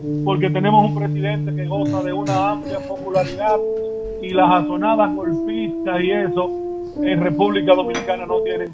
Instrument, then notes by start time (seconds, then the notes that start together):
tuba
0.00 D3
1.74 D4
2.61 C#4
3.46 A3
4.33 D4
5.21 E4
6.06 F4
6.95 D4
7.81 A#3
8.28 A3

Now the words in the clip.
porque tenemos un presidente que goza de una amplia popularidad y las azonadas golpistas y eso en República Dominicana no tienen